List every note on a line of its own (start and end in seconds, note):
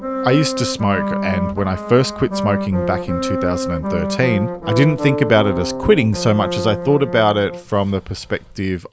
0.00 0.76 C4
0.78 1.54 G3
1.54 2.29 G#3
2.29 2.67 G3
2.71 3.06 F3
3.06 3.81 C4
3.81 4.19 G3
4.19 4.57 F3
4.61 4.96 E3
4.96 5.31 D3
5.31 6.07 C3
6.11 7.63 F3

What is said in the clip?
I used to smoke, and when I first quit smoking back in 2013, I didn't think about it as quitting so much as I thought about it from the perspective